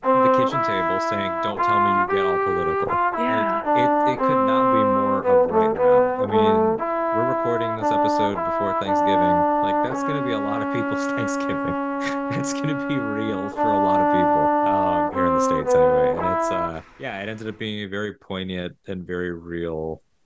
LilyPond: \new Staff \with { instrumentName = "trombone" } { \time 4/4 \tempo 4 = 115 c'4 e'2 f'4 | g'4. f'8 e'4 d'4 | c'2 b8 a8 b4 | a4 e'2 d'4 |
e'4 d'2 cis'4~ | cis'1~ | cis'2 d'2~ | d'4 c'4 b4 e'4 | }